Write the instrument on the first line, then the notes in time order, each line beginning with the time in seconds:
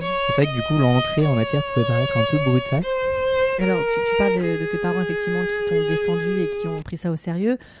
violin
0.00 C#5
0.42 D#5
1.20 C#5
2.82 C5
3.59 A#4
4.41 G#4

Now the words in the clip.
Mais c'est vrai que du coup l'entrée en matière pouvait paraître un peu brutale. Alors, tu, tu parles de, de tes parents, effectivement, qui t'ont défendu et qui ont pris ça au sérieux.